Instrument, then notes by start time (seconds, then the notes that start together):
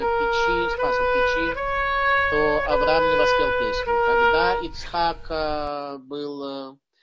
oboe
0.00 A#4
0.77 B4
1.55 C#5
2.70 B4
3.86 A#4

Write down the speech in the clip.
печи, спас от печи, то Авраам не воспел песню. Когда Ицхак был